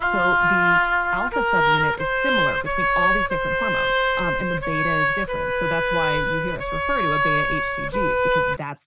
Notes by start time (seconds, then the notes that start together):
0.00 F4
1.31 A#4
1.98 C5
2.64 C#5
3.29 C5
4.61 C#5
5.27 B4
6.59 C#5
7.92 B4